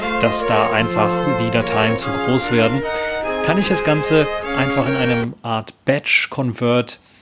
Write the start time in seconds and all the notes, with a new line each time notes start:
0.00 A3 F4 C5 F5
0.20 D#5
0.39 A#3 A#4 C#5
0.79 F3 A4 C5
1.60 A#3 A#4 C#5
1.83 C4
1.99 C#4 G#4 F5
2.42 D4 A#4
2.81 D#4 F#5
3.23 C4 G#4 G#5
3.62 G#3 G#4 C5
4.03 D#5
4.42 C#4 C#5 F5
4.84 A#4 G5
5.02 A#3